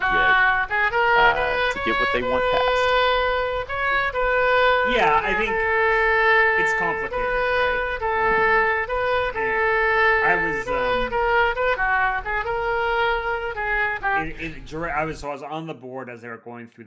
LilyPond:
\new Staff \with { instrumentName = "oboe" } { \time 4/4 \tempo 4 = 135 fis'4. gis'8 ais'4 b'4 | cis''4 b'2.~ | b'16 cis''4 b'2 a'8 gis'16~ | gis'16 a'2.~ a'8. |
b'2 a'2 | b'4 a'2. | b'4 ais'4 b'8 fis'4 gis'8 | ais'2~ ais'8 gis'4 g'8 | }